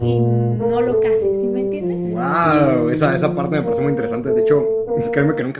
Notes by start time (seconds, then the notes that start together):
0.00 A#2
0.59 A#3
0.90 A3
1.20 G3
1.80 F3
2.43 D#3
3.03 F3
3.63 A#3
4.26 A3
4.87 A#3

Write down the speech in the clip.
y no lo que haces, ¿sí me entiendes? Wow, esa, esa parte me parece muy interesante. De hecho, créeme que nunca